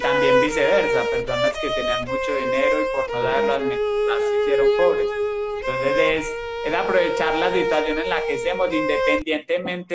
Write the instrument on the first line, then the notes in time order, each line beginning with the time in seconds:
violin
0.00 B4
0.48 A#4
1.27 D5
1.54 D#5
2.06 C5
3.07 A#4
3.59 G#4
5.62 C5
6.16 A#4
8.69 C5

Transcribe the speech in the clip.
también viceversa, personas que tenían mucho dinero y por no darlo a administrar se hicieron pobres. Entonces es, es aprovechar la situación en la que estemos independientemente